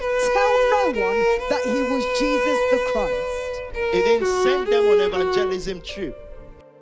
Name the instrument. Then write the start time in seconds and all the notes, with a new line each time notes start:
violin
0.00 B4
0.93 A#4
1.38 B4
3.74 A#4
4.21 F#4
4.65 G#4
5.14 F#4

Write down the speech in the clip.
tell no one that he was Jesus the Christ. He didn't send them on evangelism trip.